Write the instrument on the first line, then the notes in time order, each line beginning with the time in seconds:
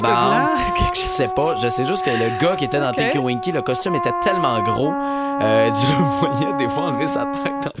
trombone
0.00 F4
0.95 F#4
3.85 F4
4.80 C#4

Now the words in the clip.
barbe. Je sais pas, je sais juste que le gars qui était dans. Tinky Winky, le costume était tellement gros, euh, tu le voyais des fois enlever sa tête en